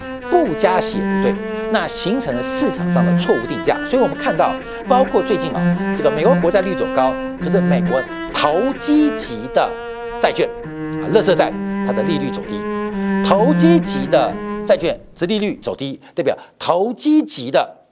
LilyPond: \new Staff \with { instrumentName = "cello" } { \time 4/4 \tempo 4 = 130 c'8 b8 a4 g4 a4 | ais4 c'4 f4 f'8 e'8 | d'8 cis'8 d'8 c'8 ais8 g8 c'4 | f8 g8 a8 f8 c'2 |
f4 f'8 e'8 d'8 c'8 ais8 a8 | ais2. dis4~ | dis4 g2 gis4 | g4 f4 g8 dis8 gis4 | }